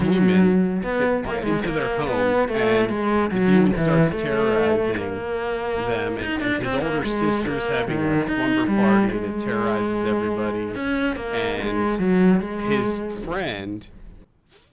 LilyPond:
\new Staff \with { instrumentName = "cello" } { \time 4/4 \tempo 4 = 145 fis2 b4 ais8 gis8 | ais4 b4 a4 gis4 | fis4 e4 a2 | ais2. dis'8 d'8 |
c'8 ais8 gis4 ais4 dis4 | dis'4 g4 gis2~ | gis2 cis'4 ais4 | gis4 fis4 gis2 | }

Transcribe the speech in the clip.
demon in, uh, Yes. into their home and the demon starts terrorizing them and, and his older sister's having a slumber party and it terrorizes everybody and his friend